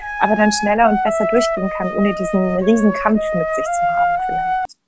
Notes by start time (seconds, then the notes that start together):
0.00 G#5
0.81 F#5
1.05 E5
1.56 D#5
2.60 C#5
3.14 D#5
3.66 F5
4.16 F#5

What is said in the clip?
aber dann schneller und besser durchgehen kann, ohne diesen riesen Kampf mit sich zu haben vielleicht.